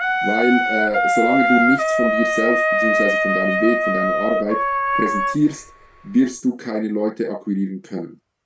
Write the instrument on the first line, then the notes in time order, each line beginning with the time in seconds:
trumpet
0.00 F#5
0.93 F5
1.77 D#5
4.49 C#5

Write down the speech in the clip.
weil äh, solange du nichts von dir selbst beziehungsweise von deinem Weg, von deiner Arbeit präsentierst, wirst du keine Leute akquirieren können.